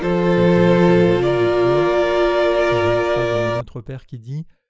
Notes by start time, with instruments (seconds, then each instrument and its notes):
0.00 cello F3, viola F4, violin A4 C5
1.18 cello A#3, violin D5
1.25 violin A#4